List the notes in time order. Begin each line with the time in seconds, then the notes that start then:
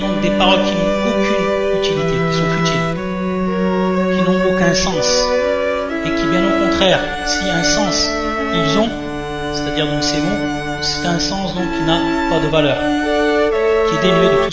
0.00 G3 D4 B4 D5
0.99 G4
1.96 E3 E5
2.95 F#3 F#4 C#5
3.46 A#4
3.94 C#5
4.90 B3 B4 D5
5.40 C#4
5.89 E4 A4 E5
6.88 D4 F#5
7.84 A3 E5
8.37 C#4
8.85 D3 D4 F#5
11.55 C#4 E4 A5
12.53 D4 F#5
13.02 A4 D5
13.51 A3 C#5 E5
14.00 G4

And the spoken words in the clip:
donc des paroles qui n'ont aucune utilité, qui sont futiles, qui n'ont aucun sens et qui bien au contraire, si un sens ils ont, c'est-à-dire donc ces mots, c'est un sens donc qui n'a pas de valeur, qui est dénué de tout